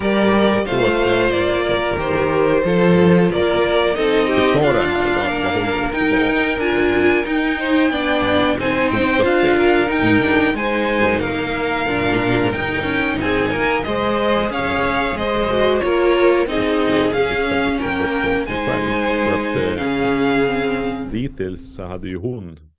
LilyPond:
<<
  \new Staff \with { instrumentName = "violin" } { \time 4/4 \tempo 4 = 91 d''4 f''4 d''4 c''4~ | c''4 d''4 dis''4 f''4~ | f''4 g''4 gis''4 g''4~ | g''4 gis''8 g''8 f''4 g''4 |
gis''4 f''2 g''4 | gis''4 dis''4 f''4 dis''4 | cis''4 dis''4 f''4 g''4 | gis''2 f''2 | }
  \new Staff \with { instrumentName = "violin" } { \time 4/4 ais'4 c''4. ais'4. | a'4 ais'4 a'8 g'8 f'4 | ais'2.~ ais'8 c''8 | d''4 c''4. ais'4. |
c''4 ais'2. | gis'8 ais'8 c''4 cis''4 c''4 | ais'4 gis'2 ais'4 | c''2 gis'2 | }
  \new Staff \with { instrumentName = "viola" } { \time 4/4 g'4 f'2 g'4 | f'2 dis'4 d'4~ | d'4 dis'4 f'4 dis'4 | d'4 dis'4 f'4 dis'8 d'8 |
dis'2 d'4 dis'4~ | dis'4 gis'2~ gis'8 fis'8 | f'4 dis'4 cis'2 | dis'2 cis'4 c'4 | }
  \new Staff \with { instrumentName = "cello" } { \time 4/4 g4 a4 ais4 dis4 | f4 ais4 c'4 d'4 | ais4 dis'4 d'4 dis'4 | b4 c'4 d'4 dis'4 |
gis4 ais4 ais,4 dis'8 cis'8 | c'8 ais8 gis4 cis'4 gis4 | ais4 c'4 cis'4 ais4 | gis2 cis2 | }
>>